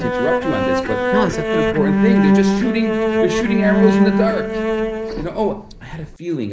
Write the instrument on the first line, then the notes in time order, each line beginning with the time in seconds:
cello
0.00 B3
0.42 C4
0.86 B3
1.32 A3
1.75 G3
2.62 A3
3.44 G3
4.31 A3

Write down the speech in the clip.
to interrupt you on this, but no, it's, okay. an important thing. They're just shooting, they're shooting arrows in the dark. You know, oh, I had a feeling.